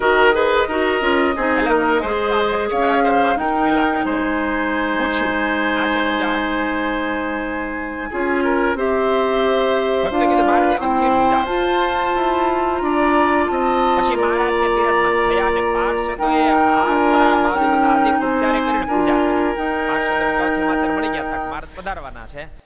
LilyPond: <<
  \new Staff \with { instrumentName = "flute" } { \time 4/4 \tempo 4 = 89 dis''1 | f''4 g''4 gis''2~ | gis''1~ | gis''4 e''2 f''4 |
g''4 a''2 ais''4 | a''4 ais''2. | g''4 gis''4 g''4 gis''4~ | gis''4 g''2. | }
  \new Staff \with { instrumentName = "oboe" } { \time 4/4 ais'8 b'8 ais'4 gis'8 ais'8 c''4 | cis''8 c''8 ais'4 c''2~ | c''1 | gis'8 ais'8 c''2~ c''8 b'8 |
c''2. d''4 | dis''4 d''2. | ais'2. c''4 | ais'1 | }
  \new Staff \with { instrumentName = "clarinet" } { \time 4/4 fis'8 gis'8 fis'8 f'8 dis'4 gis'4~ | gis'4 dis'2.~ | dis'1 | f'4 g'2 f'4 |
e'4 f'2.~ | f'1 | dis'4 f'4 dis'2 | f'4 dis'2. | }
  \new Staff \with { instrumentName = "bassoon" } { \time 4/4 dis4 dis'8 cis'8 c'8 ais8 gis4 | cis'4 dis'4 gis2~ | gis1 | cis'4 c'2 d'4 |
c'4 f'4 e'4 d'4 | c'4 ais2. | dis'4 d'4 cis'4 c'4 | d'4 dis'2. | }
>>